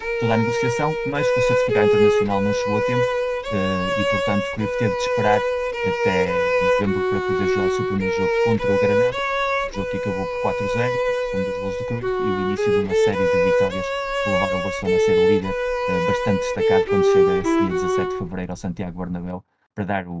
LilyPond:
\new Staff \with { instrumentName = "violin" } { \time 4/4 \tempo 4 = 105 ais'2 b'4 gis'4 | b'2 cis''2 | b'2 ais'4 b'4 | fis'2 ais'4 b'4 |
cis''4 b'2.~ | b'4 fis'4 gis'8 a'8 b'4 | cis''2 a'4 b'4~ | b'4 a'8 g'4 e'8 fis'4 | }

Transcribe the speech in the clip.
toda a negociação, mas o certificado internacional não chegou a tempo uh, e portanto Cruyff teve de esperar até novembro para poder jogar o seu primeiro jogo contra o Granada, um jogo que acabou por 4-0 com dois gols de Cruyff e o início de uma série de vitórias que levaram o Barcelona a ser líder eh, bastante destacado quando chega esse dia 17 de fevereiro ao Santiago Bernabéu para dar o,